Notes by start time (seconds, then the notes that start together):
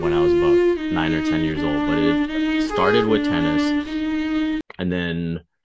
0.00 F4
0.77 D#4
1.56 D4
2.28 D#4
2.69 G#4
3.07 D4
3.86 D#4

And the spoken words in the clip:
when I was about 9 or 10 years old but it started with tennis and then